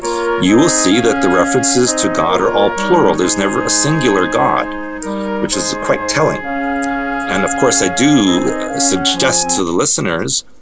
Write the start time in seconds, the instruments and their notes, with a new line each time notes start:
0.00 bassoon A#3, clarinet F4, oboe A#4, flute C#5
0.44 bassoon C4, clarinet D#4, oboe G#4, flute D#5
0.90 clarinet C#4, bassoon C#4, flute F5
1.81 bassoon C4, clarinet D#4, flute D#5
2.27 bassoon A#3, clarinet F4, oboe A#4, flute C#5
2.75 bassoon G3, clarinet D#4
3.17 bassoon G#3, oboe G#4, flute C5
5.01 bassoon G3, flute A#4, oboe A#4
5.50 bassoon G#3, oboe G#4, flute C5
5.96 bassoon G#2
6.41 bassoon C#3, clarinet C#4, flute F5
7.77 bassoon C#4
8.24 bassoon C4, clarinet D#4, flute D#5
8.36 flute G#5
8.46 flute D#5
8.67 clarinet C#4, bassoon C#4, flute F5
8.92 flute F#5
9.13 bassoon F3, flute G#5
9.41 clarinet C4